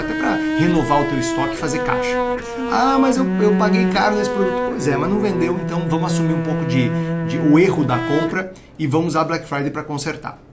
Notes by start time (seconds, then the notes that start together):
0.00 D#4
0.76 E4
1.59 B3
2.39 A#3
3.15 F#3
3.97 B3
4.74 B2
5.53 E3
7.89 E4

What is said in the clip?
até para renovar o teu estoque e fazer caixa. Sim. Ah, mas eu, eu paguei caro nesse produto. Pois é, mas não vendeu, então vamos assumir um pouco de, de o erro da compra e vamos usar Black Friday para consertar.